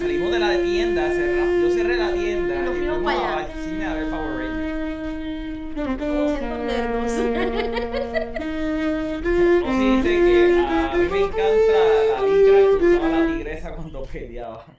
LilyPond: \new Staff \with { instrumentName = "viola" } { \time 4/4 \tempo 4 = 143 f'1~ | f'1~ | f'16 dis'2.~ dis'8.~ | dis'4.~ dis'16 d'16 c'16 d'4 ais8.~ |
ais1 | dis'2 f'4 c'4 | f'4. e'8 f'8 g'8 a'4~ | a'4 g'4. f'8 e'4 | }